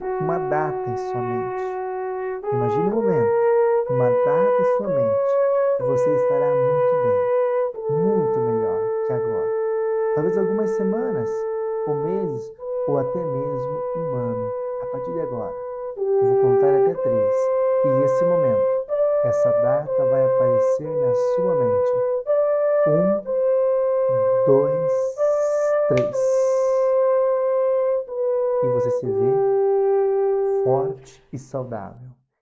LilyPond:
\new Staff \with { instrumentName = "horn" } { \time 4/4 \tempo 4 = 62 fis'2~ fis'8 gis'8 ais'4 | b'4 cis''4 b'2 | a'1~ | a'4 b'2.~ |
b'8 g'4 c''2 d''8~ | d''8 c''4 b'4. d''4 | c''2 d''4 c''4~ | c''4 b'4 g'2 | }